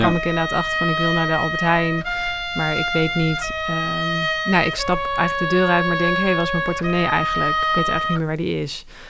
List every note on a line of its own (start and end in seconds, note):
0.01 2.05 D#5
2.05 3.41 F5
3.41 4.77 D#5
4.78 6.82 C#5
6.82 8.18 D#5